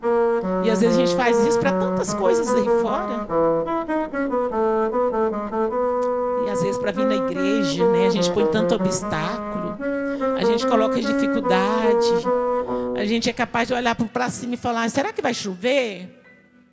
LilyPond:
\new Staff \with { instrumentName = "bassoon" } { \time 4/4 \tempo 4 = 147 ais4 fis4 f4 ais4 | fis4 gis8 ais8 b8 ais8 gis4 | e4 e'8 dis'8 cis'8 b8 a4 | b8 a8 gis8 a8 b2~ |
b4 c'4 cis'4 ais4 | f8 dis8 f8 fis8 gis2 | cis'4 c'8 ais8 c'4 cis'4 | b4 ais4 b4 b,4 | }